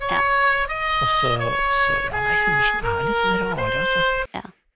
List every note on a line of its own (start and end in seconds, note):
0.00 0.68 C#5
0.68 1.39 D#5
1.39 2.10 C#5
2.11 2.83 G#4
2.83 3.54 A#4
3.56 4.26 C5